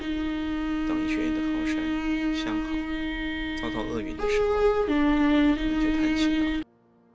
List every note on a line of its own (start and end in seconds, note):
0.00 4.19 D#4
4.19 4.88 G#4
4.88 5.56 D4
5.56 6.61 D#4